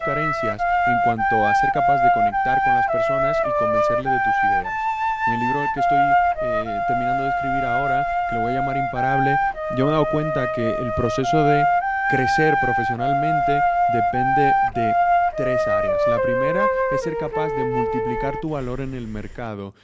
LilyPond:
\new Staff \with { instrumentName = "flute" } { \time 4/4 \tempo 4 = 104 e''4 f''4 g''4 f''4 | g''4 e''4 d''4 g''4 | a''2 f''4 dis''8 f''8~ | f''2.~ f''8 g''8~ |
g''8 dis''2. f''8~ | f''8 g''2 f''4.~ | f''8 g''4 f''4 dis''4 d''8 | c''4. ais'8 a'2 | }